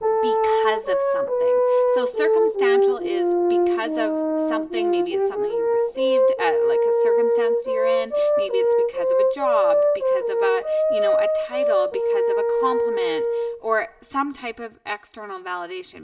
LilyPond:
\new Staff \with { instrumentName = "horn" } { \time 4/4 \tempo 4 = 141 a'2 cis''4 b'4~ | b'4 a'4 g'4 f'4~ | f'4 dis'2 f'4 | g'8 gis'8 ais'4 c''4 ais'4~ |
ais'2 c''4 d''4 | ais'4 c''4 d''4. c''8 | ais'4 dis''2 d''4 | ais'1 | }